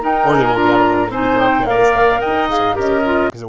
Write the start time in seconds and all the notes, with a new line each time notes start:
0.00 D#4 A#4 G5
0.30 G#5
0.52 D4 F4 A#5
1.09 C4 D#4 C5 G#5
1.39 G5
1.64 A#3 A#4 D5 F5
2.20 D#4 D#5 G5
2.49 G#4 F5
2.73 C#4 G4 A#4 D#5
3.05 F4